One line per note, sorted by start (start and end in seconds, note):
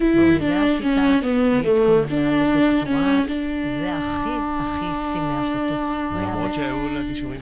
0.00 0.40 E4
0.40 0.81 D4
0.81 1.22 C#4
1.22 1.63 B3
1.64 2.05 A3
2.10 2.85 D4
2.85 3.27 C#4
3.27 7.38 D4